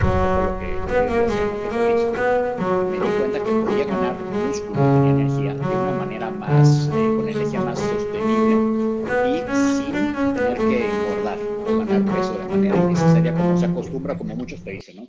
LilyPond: \new Staff \with { instrumentName = "double bass" } { \time 4/4 \tempo 4 = 139 fis2 b8 ais8 gis4 | ais4 b4 fis4 gis4 | a8 gis8 fis4 gis4 cis4~ | cis4 fis2 d4 |
a4 gis8 fis8 gis4 a4~ | a4 b4 cis'4 d'8 cis'8 | b8 a8 gis2 a8 g8 | fis4 g8 f8 e4 f4 | }